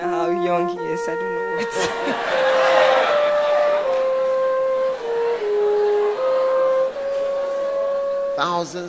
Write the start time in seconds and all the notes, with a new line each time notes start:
0.00 F4
0.76 A#4
2.30 C5
3.07 D5
3.82 C5
5.00 A#4
5.38 G#4
6.14 C5
6.92 C#5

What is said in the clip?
at how young he is, I don't know what. Thousand